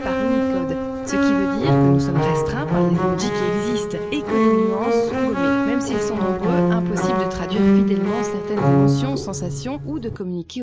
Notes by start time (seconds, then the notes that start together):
0.00 C4
1.08 C#4
1.64 C#3
2.16 D#3
2.69 F3
2.96 F#3
3.21 G#3
4.30 A3
4.81 A#3
5.13 C4
5.33 C#4
5.91 G#3
6.17 F#3
6.44 F3
7.00 F#3
7.54 G3
8.04 G#3
8.60 C#3